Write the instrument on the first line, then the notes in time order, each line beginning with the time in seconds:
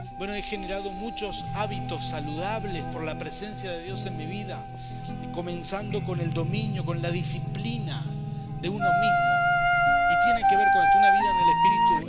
flute
0.00 G5
8.78 F5
10.41 G5
11.19 A#5